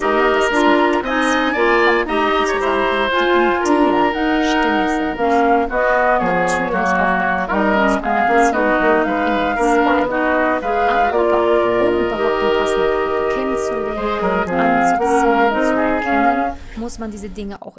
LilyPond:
<<
  \new Staff \with { instrumentName = "flute" } { \time 4/4 \tempo 4 = 116 dis''4 ais''4 gis''2 | ais''2 gis''4 ais''4 | fis''2 f''4 dis''4 | cis''2~ cis''8 dis''4 f''8~ |
f''8 dis''4 f''2 dis''8~ | dis''8 f''4 d''4. dis''4~ | dis''1 | f''4 fis''8 f''8 dis''4 f''4 | }
  \new Staff \with { instrumentName = "oboe" } { \time 4/4 ais'2 dis''4 d''4 | dis''8. cis''16 c''2 ais'4~ | ais'2. fis'4 | gis'4 fis'4. ais'4 gis'8~ |
gis'8 fis'4 b'4 ais'4 fis'8~ | fis'8 b'4 ais'2~ ais'8~ | ais'2. c''8 ais'8 | gis'4 ais'4. gis'4. | }
  \new Staff \with { instrumentName = "clarinet" } { \time 4/4 g'4 f'4 dis'4 f'4 | g'2 f'2 | dis'2 cis'4 b4~ | b4 ais4. dis'8 cis'8 b8 |
cis'8 dis'2 d'4 dis'8~ | dis'8 gis'4 f'2 g'8~ | g'2. gis'4 | c'4 cis'4 dis'4 cis'4 | }
  \new Staff \with { instrumentName = "bassoon" } { \time 4/4 dis'4 d'4 c'4 ais4 | dis'4 e'4 f'4 d'4 | dis'2 ais4 b4 | f4 fis4. g4 gis8 |
ais8 b8 ais8 gis4 ais8 b4~ | b8 gis4 ais4 ais,4 dis8~ | dis2. gis8 fis8 | f4 ais4 c'4 cis'4 | }
>>